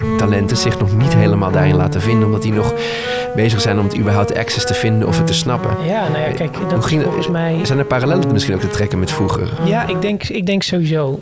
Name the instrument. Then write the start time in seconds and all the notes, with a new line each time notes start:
double bass
0.01 A3
0.51 F#3
1.03 E3
1.50 D3
2.01 A3
2.53 A#3
3.00 B3
3.55 A#3
3.77 G#3
4.01 A#3
4.56 B3
5.04 E3
5.56 F#3
6.05 B2
6.58 F#3
7.03 D#3
7.57 G#3
8.06 C#3
8.57 G#3
9.08 D#3
9.55 E3
9.85 F#3